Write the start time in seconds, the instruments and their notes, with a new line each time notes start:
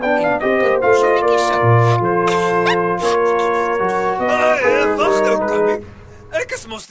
0.00 tuba B3, trombone D4, horn D5, trumpet G5
0.22 trumpet F5
0.39 tuba C4, trombone G4, horn C5, trumpet D#5
0.62 tuba A#3
0.81 tuba A3, trombone F4, trumpet F5
1.02 trumpet D#5
1.21 tuba A#3, horn A#4, trumpet D5
1.61 tuba A#2
1.99 tuba F3, horn A4, trumpet C5
2.99 tuba A#3, horn A#4, trumpet C#5
3.79 tuba F#3, trombone F#4
4.19 tuba B3, horn B4, trumpet D#5
4.60 tuba A#3, horn D#4, trombone G#4, trumpet B4
4.82 tuba G#3
5.00 tuba G3, trombone D#4, horn A#4, trumpet C#5
5.39 tuba G#3, horn G#4, trumpet B4